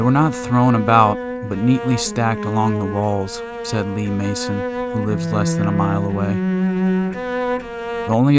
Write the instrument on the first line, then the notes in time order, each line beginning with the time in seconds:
cello
0.00 B3
1.53 A#3
2.04 G#3
3.04 A#3
4.06 B3
5.07 E3
6.12 F#3
7.13 B3
7.60 A#3